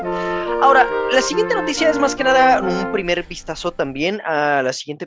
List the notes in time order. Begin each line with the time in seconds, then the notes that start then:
0.00 F3 F4 A4 D#5
0.45 A#3 A#4 D5
0.66 C5
0.87 D#3 G4
1.30 F3 F4 A4
1.50 D#4
1.72 A#2 D4 F4 A#4
2.17 E3 C4 G4 C5
2.59 F3 F4 A4